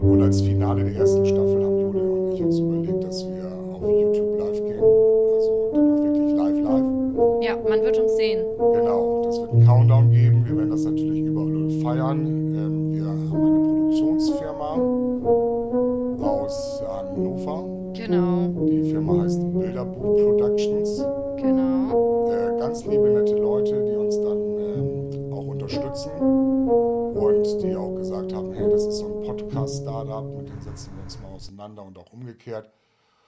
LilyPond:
\new Staff \with { instrumentName = "tuba" } { \time 4/4 \tempo 4 = 63 g,4 g4 fis8 e8 fis4 | gis4 a4 d'4 c'8 ais8 | a4 ais4 ais,4 dis4~ | dis2 dis'4 cis'8 b8 |
ais8 b8 cis'4 fis4 f8 dis8 | f8 fis8 gis4 cis'8 c'8 ais4 | gis2 cis4 cis'8 c'8 | ais8 gis8 fis4 gis4 cis4 | }